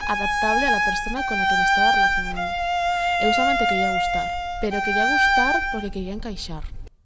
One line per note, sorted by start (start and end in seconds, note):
0.00 1.16 G#5
1.16 2.33 G5
2.35 4.69 F5
4.69 5.87 G5